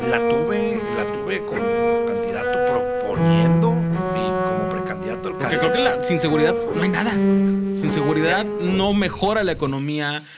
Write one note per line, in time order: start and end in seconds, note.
0.00 0.76 A#3
0.76 1.55 G#3
1.57 2.36 A#3
2.36 3.15 B3
3.16 3.95 E3
3.95 5.49 F#3
5.49 6.28 B3
6.28 6.68 A#3
6.72 7.09 G#3
7.09 7.88 G3
7.89 8.68 G#3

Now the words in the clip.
La tuve, la tuve como candidato proponiendo y como precandidato al Porque creo que la, sin seguridad no hay nada. Sin seguridad no mejora la economía,